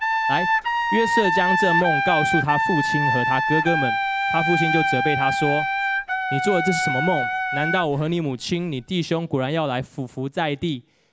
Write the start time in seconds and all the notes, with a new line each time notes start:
0.00 A5
0.64 A#5
1.23 A5
1.84 G5
2.47 A5
3.64 G5
6.07 F#5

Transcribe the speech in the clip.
来，约瑟将这梦告诉他父亲和他哥哥们，他父亲就责备他说：“你做的这是什么梦？”难道我和你母亲、你弟兄果然要来俯伏在地